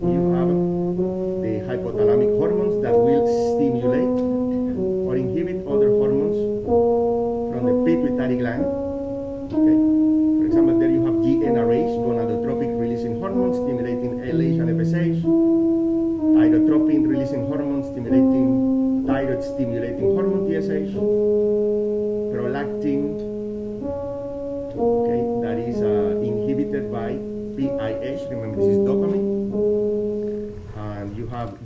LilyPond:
\new Staff \with { instrumentName = "tuba" } { \time 4/4 \tempo 4 = 63 f4 fis4 gis4 ais4 | b4 fis4 gis4 ais4 | b4 cis'4 dis'4 e'4 | ais2 b4 e4 |
e'4 dis'4 cis'4 c'4 | cis'4 g4 gis2~ | gis4 cis'4 ais4 gis4~ | gis4 cis'4 g4 gis4 | }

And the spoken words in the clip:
you have the hypothalamic hormones that will stimulate or inhibit other hormones from the pituitary gland, okay. For example, there you have GnRH, gonadotropic releasing hormone, stimulating LH and FSH, thyrotropin releasing hormone, stimulating thyroid stimulating hormone, TSH, prolactin, okay, that is uh, inhibited by PIH, remember this is dopamine, and you have